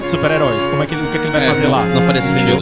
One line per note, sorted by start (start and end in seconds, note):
0.00 0.87 C#3
0.00 0.89 C#4
0.00 0.86 F4
0.00 0.86 C#5
0.87 1.73 D#3
0.87 1.32 A#3
0.87 1.73 A#4
0.87 1.73 F#5
1.32 1.75 C4
1.73 2.17 F3
1.73 2.59 C#4
1.73 2.16 G#4
1.73 2.59 F5
2.19 2.59 F#3
2.19 2.59 A#4